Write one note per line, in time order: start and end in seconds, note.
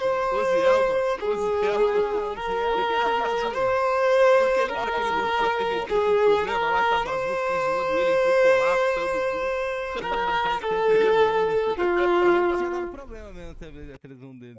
0.00 1.18 C5
1.20 2.36 G#4
2.36 3.53 A#4
3.53 4.68 C5
4.68 5.86 A#4
5.89 6.47 G#4
6.47 7.05 A#4
7.05 9.99 C5
10.02 10.60 A#4
10.61 11.76 A4
11.76 12.94 F4